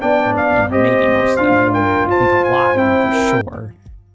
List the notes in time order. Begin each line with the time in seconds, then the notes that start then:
0.00 B3 D4 D5 G5
0.36 F5
0.70 C4 G4 C5 D#5
1.36 D4 F4 F5
1.73 A#4 G5
2.06 F4 C5 A5
2.44 G#5
2.74 C4 E4 G5
3.11 A#4